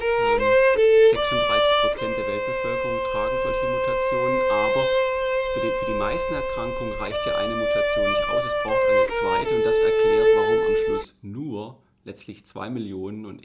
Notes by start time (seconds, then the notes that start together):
0.00 A#4
0.38 C5
0.76 A4
1.15 D5
1.97 C5
7.11 D5
8.68 C5
9.09 A#4
9.44 A4